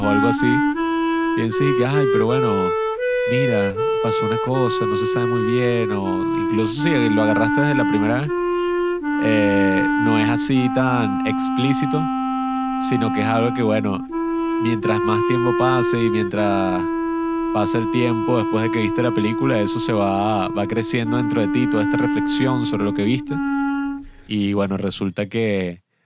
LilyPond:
\new Staff \with { instrumentName = "clarinet" } { \time 4/4 \tempo 4 = 80 cis'8 d'8 e'4 fis'8 g'8 a'4 | b'4 a'4 fis'2 | e'4 d'2 f'4 | d'2 c'2~ |
c'2~ c'8. e'4 f'16~ | f'4.~ f'16 e'2~ e'16~ | e'1 | d'2. cis'4 | }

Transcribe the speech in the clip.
o algo así, pienses y que, ay, pero bueno, mira, pasó una cosa, no se sabe muy bien, o incluso si lo agarraste desde la primera vez, eh, no es así tan explícito, sino que es algo que, bueno, mientras más tiempo pase y mientras pasa el tiempo después de que viste la película, eso se va, va creciendo dentro de ti, toda esta reflexión sobre lo que viste. Y bueno, resulta que